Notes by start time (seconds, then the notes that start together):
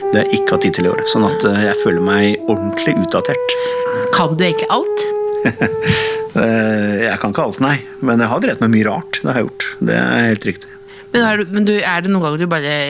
0.00 G4
0.76 A4
1.59 G#4
2.37 E4
3.17 B4
4.36 A4
4.71 G#4
5.56 A4
6.32 G4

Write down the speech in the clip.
Det har jeg ikke hatt tid til i år. Sånn at eh, jeg føler meg ordentlig utdatert. Kan du egentlig alt? Eh, jeg kan ikke alt, nei. Men jeg har drevet med mye rart. Det har jeg gjort. Det er helt riktig. Men, du, men du, er det noen ganger du bare